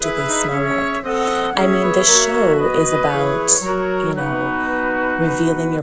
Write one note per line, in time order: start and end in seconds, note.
0.00 0.26 E4
0.00 1.02 G#4
0.00 0.51 B4
0.00 1.04 E5
0.27 0.49 D#4
0.49 1.01 C#4
0.49 1.03 C#5
1.02 1.53 C4
1.02 1.55 A4
1.02 1.54 D#5
1.02 1.56 F#5
1.54 1.80 C#4
1.54 2.06 G#4
1.54 2.57 C#5
1.54 2.59 E5
1.81 2.06 B3
2.06 2.57 A#3
2.06 3.07 F#4
2.57 3.09 B3
2.57 3.60 B4
2.57 3.10 D#5
3.07 3.59 E3
3.07 3.59 G#4
3.07 4.13 C#5
3.59 4.24 F#3
3.59 4.13 F#4
3.59 4.15 A#4
4.13 5.79 D#4
4.13 5.79 F#4
4.13 5.79 B4
4.25 5.79 B2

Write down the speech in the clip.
do they smell like. I mean, this show is about, you know, revealing your